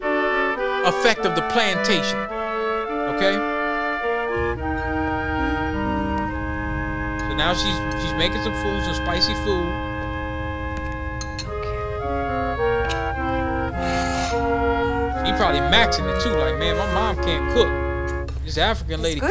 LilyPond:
<<
  \new Staff \with { instrumentName = "flute" } { \time 4/4 \tempo 4 = 105 d''4 g''4 fis''4 e''4~ | e''4 f''2~ f''8 gis''8 | g''2 ais''4 gis''4~ | gis''1~ |
gis''1 | dis''4 f''4 g''2 | f''2 fis''4 f''4 | dis''2 cis''2 | }
  \new Staff \with { instrumentName = "oboe" } { \time 4/4 a'4 b'8 cis''8 d''2 | cis''4 d''2. | ais'2. c''4~ | c''1~ |
c''1~ | c''4 cis''2 c''8 ais'8 | gis'4 ais'4. gis'4 cis''8~ | cis''4 c''4 gis'2 | }
  \new Staff \with { instrumentName = "clarinet" } { \time 4/4 fis'4 g'4 a'4 b'4 | a'2. ais'8 f'8 | dis'1~ | dis'1~ |
dis'1 | gis'2 ais'4 e'4 | c'4 cis'4. dis'8 f'8 gis'8 | ais'4 gis'8 fis'8 f'2 | }
  \new Staff \with { instrumentName = "bassoon" } { \time 4/4 d'8 cis'8 b4 a4 g4 | a4 d'2 ais4 | dis'2 g4 gis4~ | gis1~ |
gis1~ | gis4 cis'8 c'8 ais8 e'8 c'4 | f4 ais4. c'8 cis'8 f8 | fis8 dis8 gis4 cis2 | }
>>